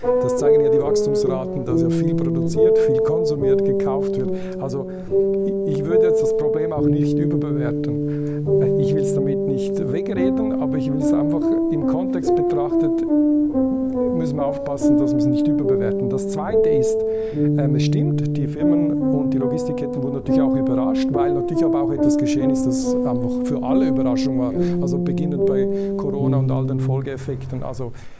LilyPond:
\new Staff \with { instrumentName = "tuba" } { \time 4/4 \tempo 4 = 71 b8 a8 gis8 fis8 e4 a4 | g4 fis4 g4 a4 | d2 g2 | c'4 d'8 e'8 c'8 f'8 e'8 d'8 |
c'8 b8 cis'8 d'4 g4 a8~ | a8 d4. d'8 c'8 b4 | c'4 f'8 e'8 d'8 c'8 b4 | c'4 f4 g4 c4 | }